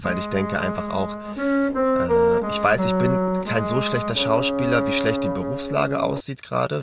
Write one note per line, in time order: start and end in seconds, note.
0.03 1.35 G#3
1.35 1.70 C#4
1.74 2.08 C4
2.08 2.41 A#3
2.41 2.75 G#3
2.76 3.45 F#3
3.45 4.13 G#3
4.13 6.20 C#3